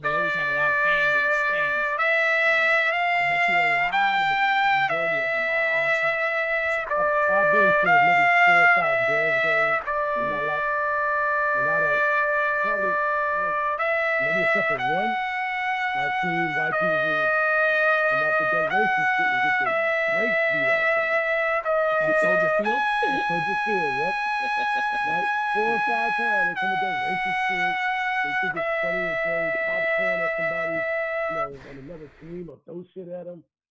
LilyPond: \new Staff \with { instrumentName = "trumpet" } { \time 4/4 \tempo 4 = 61 d''2 e''4 f''4 | g''4 e''2 d''4 | f''4 e''4 d''2~ | d''2 e''4 fis''4~ |
fis''4 dis''2 fis''4 | e''2 dis''4 gis''4~ | gis''2. fis''4~ | fis''4 e''2. | }